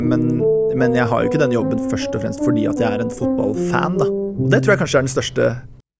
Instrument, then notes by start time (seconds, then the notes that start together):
tuba
0.00 D#3
0.38 A3
0.78 A#3
1.19 B3
1.59 C4
1.99 C#4
2.38 D4
2.76 B3
3.20 C4
3.54 F3
3.94 G3
4.37 C3